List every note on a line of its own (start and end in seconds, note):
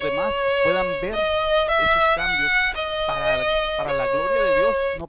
0.00 1.11 C#5
1.12 1.68 D#5
1.68 2.18 E5
2.18 2.73 F#5
2.74 3.86 D#5
3.87 4.98 C#5